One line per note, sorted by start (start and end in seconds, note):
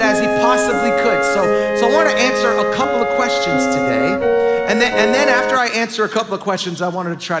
0.00 0.70 C4
0.00 4.19 G#4
0.00 0.71 D#5
0.00 0.71 G#5
0.71 1.41 C#4
0.71 1.40 C#5
0.71 1.40 F5
1.40 2.80 G#3
1.40 2.79 C5
1.40 2.79 D#5
2.79 3.50 C#4
2.79 4.89 C#5
2.79 4.19 F5
3.50 4.20 C4
4.19 4.91 A#3
4.19 4.89 A#4
4.19 5.58 F#5
4.89 5.58 G#3
4.89 5.58 D#4
4.89 5.58 C5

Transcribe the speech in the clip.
as he possibly could. So, so I want to answer a couple of questions today. And then, and then, after I answer a couple of questions, I wanted to try